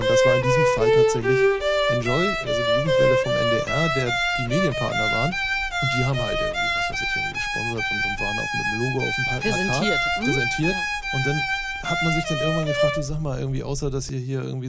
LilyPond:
\new Staff \with { instrumentName = "violin" } { \time 4/4 \tempo 4 = 147 c''4 b'4 a'4 g'4 | d''4 e''4 d''4 c''4 | d''4 e''4 f''4 d''8 dis''8 | f''4 g''4 f''4 dis''4 |
f''4 g''4 gis''4 g''4 | gis''2 g''4 gis''4 | f''4 g''4 gis''4 g''4~ | g''4 f''4 dis''4 d''4 | }